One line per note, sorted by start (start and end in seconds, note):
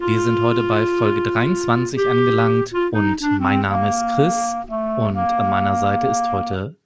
0.00 1.94 F4
1.94 2.67 G4
2.71 2.91 F4
2.91 3.15 D#4
3.20 3.38 D4
3.38 3.63 C4
3.68 4.66 A#3
4.67 5.13 A3
5.13 6.58 A#3